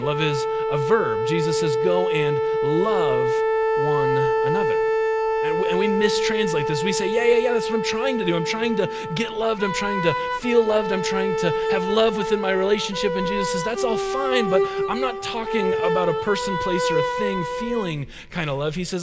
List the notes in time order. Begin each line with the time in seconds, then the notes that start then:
0.00 A4
9.58 B4
10.42 A4
12.91 B4
13.73 G4
15.44 A4
16.26 B4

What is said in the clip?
love is a verb. Jesus says, go and love one another. And we, and we mistranslate this. We say, yeah, yeah, yeah, that's what I'm trying to do. I'm trying to get loved. I'm trying to feel loved. I'm trying to have love within my relationship. And Jesus says, that's all fine, but I'm not talking about a person, place, or a thing feeling kind of love. He says,